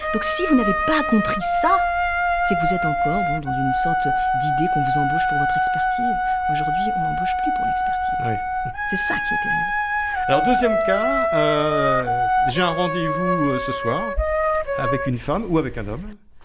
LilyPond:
\new Staff \with { instrumentName = "flute" } { \time 4/4 \tempo 4 = 127 dis''2. f''4~ | f''2.~ f''16 fis''8.~ | fis''1~ | fis''1~ |
fis''2~ fis''8 gis''4.~ | gis''4. fis''4 e''4.~ | e''8 dis''4 fis''4 cis''4.~ | cis''2 dis''4 cis''4 | }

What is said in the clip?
Donc si vous n'avez pas compris ça, c'est que vous êtes encore bon, dans une sorte d'idée qu'on vous embauche pour votre expertise. Aujourd'hui, on n'embauche plus pour l'expertise. C'est ça qui est terrible. Alors, deuxième cas, euh, j'ai un rendez-vous euh, ce soir avec une femme ou avec un homme.